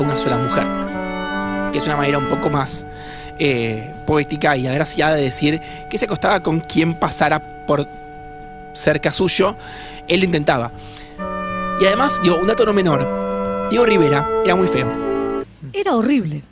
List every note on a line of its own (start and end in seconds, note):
0.00 0.45 A3
0.00 0.86 C#4
0.00 12.86 A4
0.00 0.85 E5
0.49 0.91 G3
0.85 1.29 F#3
0.85 2.16 D4
0.85 1.71 F#5
1.29 1.72 G3
1.74 2.59 A3
1.74 2.58 E5
2.17 2.58 C#4
2.58 11.16 D3
2.58 14.58 D4
2.58 11.15 F#5
11.17 12.87 F#3
11.17 12.87 D5
12.87 13.73 G3
12.87 13.73 B4
12.87 15.44 E5
13.73 14.59 A3
13.73 15.01 A4
14.58 15.44 A2
14.58 15.44 C#4
15.01 15.44 G4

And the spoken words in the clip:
una sola mujer. Que es una manera un poco más eh, poética y agraciada de decir que se acostaba con quien pasara por cerca suyo. Él lo intentaba. Y además, digo, un dato no menor. Diego Rivera era muy feo. Era horrible.